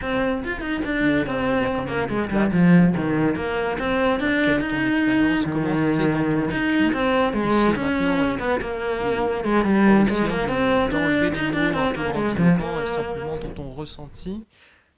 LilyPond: \new Staff \with { instrumentName = "cello" } { \time 4/4 \tempo 4 = 143 c'4 f'8 dis'8 d'4 c'4~ | c'8 ais8 gis8 g8 f4 dis4 | ais4 c'4 d'4 dis'4~ | dis'4 dis2~ dis8 dis'8~ |
dis'8 c'4 gis4 cis'4. | b8 ais2 gis8 g4 | gis8 ais8 c'4 d'4 dis'8 d'8 | c'8 ais8 gis8 f8 ais2 | }